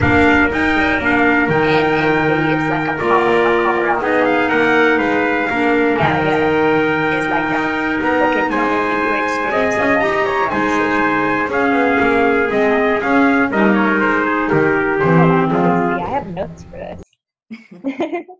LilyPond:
<<
  \new Staff \with { instrumentName = "trumpet" } { \time 4/4 \tempo 4 = 120 f''4 g''4 f''4 g''4~ | g''2 d''2 | dis''8 f''8 fis''4 f''2 | g''1 |
ais''4 gis''2. | ais''4 gis''2 f''4~ | f''4 dis''4 f''4 dis''8 cis''8 | c''4 ais'4 c''4 gis'4 | }
  \new Staff \with { instrumentName = "trumpet" } { \time 4/4 ais'1~ | ais'1 | gis'4 ais'4 b'4 ais'4~ | ais'1~ |
ais'4 c''2 dis''4~ | dis''8 cis''8 c''2 gis'4~ | gis'2. ais'4~ | ais'8 gis'8 g'2 f'4 | }
  \new Staff \with { instrumentName = "clarinet" } { \time 4/4 d'4 dis'4 d'4 dis'4~ | dis'2 f'2 | dis'2. d'4 | dis'1~ |
dis'2. gis'4 | g'4 dis'2 cis'4~ | cis'4 c'4 cis'4 dis'4~ | dis'2 c'2 | }
  \new Staff \with { instrumentName = "double bass" } { \time 4/4 ais4 dis'4 ais4 dis4~ | dis2 ais2 | b4 ais4 gis4 ais4 | dis2. dis'4 |
b4 gis2 c'8 cis'8 | dis'4 gis2 cis'8 b8 | ais4 gis4 cis'4 g4 | gis4 dis4 e4 f4 | }
>>